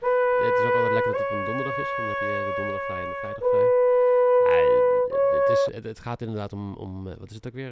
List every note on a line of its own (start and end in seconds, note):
0.02 1.13 B4
1.13 3.39 C#5
3.41 5.10 B4
5.10 5.67 C#5